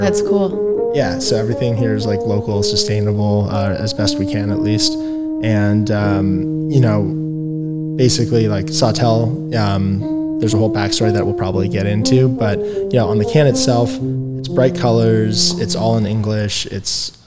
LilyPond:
\new Staff \with { instrumentName = "tuba" } { \time 4/4 \tempo 4 = 120 gis8 g8 gis8 ais8 c'8 gis8 cis'8 c'8 | ais4 gis2 cis'4 | d'4 dis'2. | dis1~ |
dis1 | dis'4 e'4 f'4 f4 | c'8. ais16 gis8 g8 gis8 ais8 c'4 | c4 f2. | }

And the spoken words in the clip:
That's cool. yeah, so everything here is like local, sustainable, uh, as best we can at least. And um, you know, basically like Sawtelle, um, there's a whole backstory that we'll probably get into, but you know, on the can itself, it's bright colors, it's all in English, it's